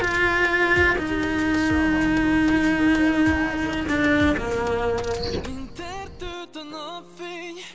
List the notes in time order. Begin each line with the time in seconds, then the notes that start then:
0.00 F4
0.98 D#4
3.87 D4
4.37 A#3